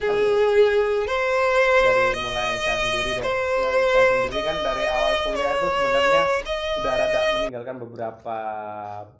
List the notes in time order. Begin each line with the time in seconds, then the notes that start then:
0.00 G#4
1.07 C5
2.13 D#5
3.22 C5
4.31 D#5
5.35 C#5
6.45 D#5